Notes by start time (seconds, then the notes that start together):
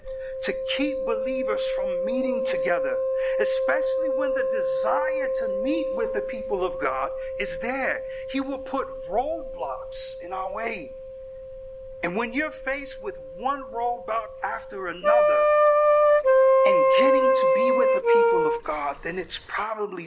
0.00 C5
15.02 D5
16.23 C5
18.01 A#4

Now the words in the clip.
to keep believers from meeting together, especially when the desire to meet with the people of God is there. He will put roadblocks in our way. And when you're faced with one roadblock after another, and getting to be with the people of God, then it's probably